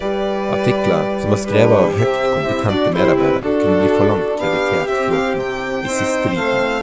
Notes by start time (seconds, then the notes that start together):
0.00 G3 G4 B4 D5
1.44 D4 G4 B4
1.94 C3 C4 E5
2.43 C4 E4
2.68 D4 F#4 D5
2.92 E4 G4 C5
3.15 C4 B4
3.40 D4 F#4 A4
4.37 B3 G4 F5
4.87 C4 E5
5.10 F5
5.34 C3 G5
5.83 C4 D#4 C5
6.34 A3 C4 F5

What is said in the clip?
Artikler som var skrevet av høyt kompetente medarbeidere, kunne bli for langt kreditert Flåten i siste liten